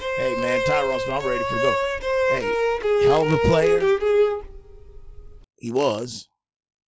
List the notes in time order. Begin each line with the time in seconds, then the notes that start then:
0.00 C5
1.20 C#5
2.01 C5
2.40 A#4
2.82 G#4
3.21 A#4
3.61 G#4
3.80 G4
4.00 G#4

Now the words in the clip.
Hey man, Tyron Smith, I'm ready for to go. Hey, hell of a player. He was,